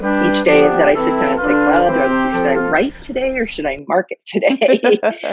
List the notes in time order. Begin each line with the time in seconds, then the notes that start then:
0.00 G3 D4 G4 B4
0.45 F3 B3 D4 G4
0.93 E3 C4 E4 A4
1.35 D4 F4 B4
1.42 D3
1.83 E3 C4 G4 C5
2.06 C3
2.31 F3 A4
2.53 F4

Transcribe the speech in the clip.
each day that I sit down, it's like, well, do I, should I write today or should I market today?